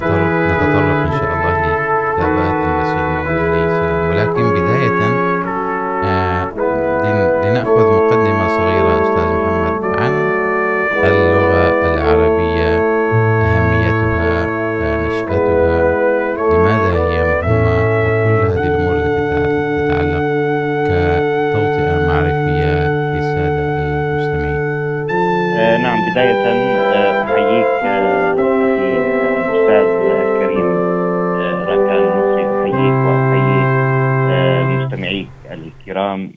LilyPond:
<<
  \new Staff \with { instrumentName = "trumpet" } { \time 4/4 \tempo 4 = 55 b'4 a'4 b'2 | cis''4 a'4 b'4 cis''4~ | cis''4 d''2 cis''4~ | cis''2 b'4 cis''8 d''8 |
e''4 fis''2.~ | fis''2. a''4 | g''4 f''4 e''2 | d''2 c''2 | }
  \new Staff \with { instrumentName = "horn" } { \time 4/4 gis'4 a'2 gis'4~ | gis'4 fis'4 e'2~ | e'4 fis'4 e'2~ | e'1 |
a'1~ | a'1 | b'4 c''8 g'4. a'4~ | a'4 g'2. | }
  \new Staff \with { instrumentName = "trombone" } { \time 4/4 e'2 fis'4 e'4 | cis'2 b4 a4~ | a2 b4 a4~ | a2 b4 a8 b8 |
cis'4 d'2.~ | d'1~ | d'8 e'4 d'8 c'2~ | c'4 b4 e'2 | }
  \new Staff \with { instrumentName = "tuba" } { \time 4/4 e8 d8 cis4 dis4 e4 | f4 fis4 gis4 a4 | g4 fis4 gis4 a4 | a,4 a4 gis4 a4 |
a,4 d2.~ | d2. f4 | g4 a8 b8 c'8 b8 a8 g8 | f4 g4 c2 | }
>>